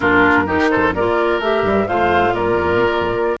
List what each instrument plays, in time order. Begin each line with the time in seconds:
0.00 bassoon A#3, clarinet D4, oboe F4, flute A#4
0.45 bassoon D#3, clarinet D#4, oboe G4
0.69 oboe A4, flute C5
0.94 bassoon A#3, clarinet F4, oboe A#4, flute D5
1.39 bassoon A3, clarinet G4, flute E5
1.66 bassoon G3
1.87 bassoon A3, clarinet F4, oboe C5, flute F5
2.33 bassoon A#3, oboe A#4, flute D5